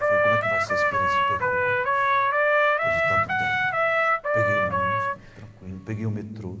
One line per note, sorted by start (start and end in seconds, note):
0.00 0.41 D5
0.41 0.65 E5
0.68 0.92 D5
0.92 1.39 C#5
1.40 1.84 B4
1.84 2.31 C#5
2.31 2.78 D5
2.78 3.25 E5
3.28 3.72 F#5
3.72 4.19 E5
4.23 4.70 D5
4.70 5.18 C#5